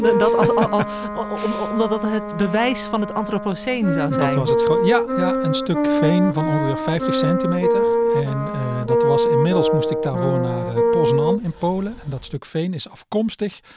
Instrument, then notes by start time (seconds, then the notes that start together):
bassoon
0.00 A#3
0.64 G#3
3.80 C#4
4.09 C4
4.45 A#3
5.05 C4
5.72 D4
6.34 D#4
6.98 C4
7.60 A#3
8.24 G#3
8.86 A#3
9.48 D#3
10.12 F3
10.74 A#3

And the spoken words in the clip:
dat als, al, al, om, omdat dat het bewijs van het Anthropoceen zou zijn. Dat was het. Ja, ja, een stuk veen van ongeveer 50 centimeter. En uh, dat was inmiddels moest ik daarvoor naar uh, Poznan in Polen. En dat stuk veen is afkomstig